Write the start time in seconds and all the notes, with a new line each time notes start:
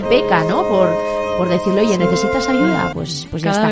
0.00 G#3 D#4 C5 D#5
1.97 A3 C4 F5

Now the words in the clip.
peca, ¿no? Por, por decirle, oye, ¿necesitas ayuda? Pues, pues ya Cada está.